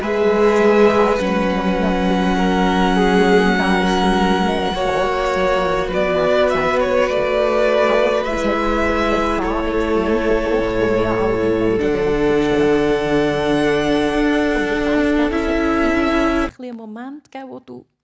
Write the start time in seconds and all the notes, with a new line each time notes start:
0.00 G#3 G#4 B4 E5
1.18 F#3 C#4 F#5
2.37 A#4
2.96 G#4
3.58 A#4
4.73 A#3 F#4 C#5
5.87 B3 B4 D5
6.49 E5
6.79 C#5
7.09 A3 D5
8.23 G#3 E4 E5
9.41 A3 A4 C#5
10.60 A2
11.77 D3 D4 F#5
14.14 D4
15.31 C#4 E4 E5